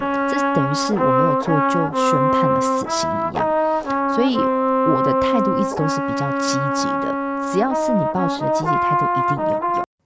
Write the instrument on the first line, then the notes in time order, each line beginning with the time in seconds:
trombone
0.00 C#4
0.97 C4
1.46 C#4
1.92 C4
2.85 E4
3.38 D#4
3.84 C#4
4.32 C4
5.77 C#4
7.69 D#4
8.15 C#4
8.39 D#4
8.65 F4
9.37 D#4
9.61 F4